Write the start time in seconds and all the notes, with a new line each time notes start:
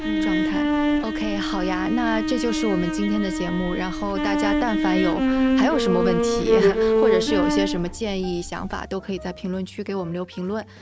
0.00 D#4
0.52 D4
1.05 D#4
4.14 D4
4.67 D#4
5.16 C4
5.71 A#3
6.47 A3
6.60 G3
6.74 A3
7.26 D4